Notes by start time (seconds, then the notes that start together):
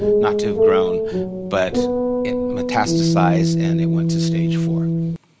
0.00 G#3
0.56 A3
1.12 F#3
1.73 B3
2.85 E3